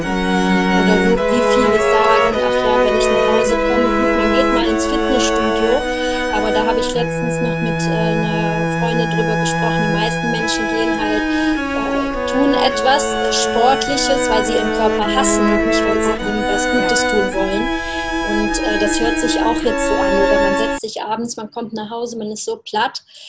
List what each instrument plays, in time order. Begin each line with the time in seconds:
0.00 cello F#3, viola C#4, violin A#4 F#5
1.14 cello G#3, viola G#4, violin B4 E5
1.76 cello A#3, violin C#5
2.31 cello B3, viola F#4, violin B4 D#5
2.88 cello A3
3.45 cello G#3, viola E4, violin E5
4.63 cello A3, violin C#5 F#5
5.78 cello B3, viola D#4, violin B4
6.93 cello E3, viola E4, violin G#5
10.40 cello E4
10.98 cello D#4
11.56 cello C#4, violin C#5
12.13 cello B3
12.70 cello A3, violin F#5
13.86 cello B3, viola D#4, violin B4
14.45 cello A3
15.03 cello G#3, viola E4, violin E5
15.59 cello A3
16.17 cello B3, viola D#4, violin F#5
17.31 viola E4, cello E4, violin G#5
18.48 cello D#4
19.65 cello C#4, violin C#5 A5